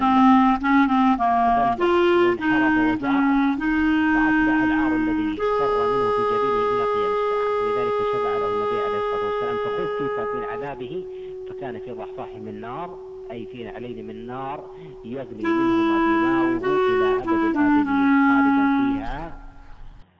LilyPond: \new Staff \with { instrumentName = "clarinet" } { \time 4/4 \tempo 4 = 101 c'4 cis'8 c'8 ais4 f'4 | dis'4 cis'4 dis'2~ | dis'4 gis'2.~ | gis'1~ |
gis'2 fis'2~ | fis'1~ | fis'2 e'2 | fis'4 e'8 d'8 cis'2 | }